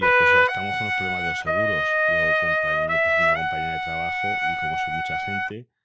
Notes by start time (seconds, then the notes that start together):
0.01 B4
0.48 F#5
1.45 D#5
2.88 E5
3.35 F#5